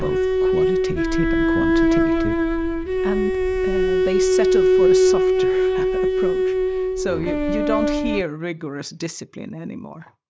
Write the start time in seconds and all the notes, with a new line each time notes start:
0.00 F#4
0.95 E4
2.86 F#4
7.24 D4